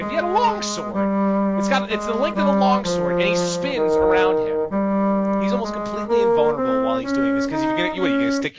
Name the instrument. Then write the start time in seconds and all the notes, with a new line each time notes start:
bassoon
0.00 G#3
0.93 G3
1.89 G#3
2.34 G3
2.83 F3
3.75 D#3
4.70 G3
5.62 G#3
6.07 A#3
6.55 C4
7.02 C#4
7.50 D#4
7.96 C#4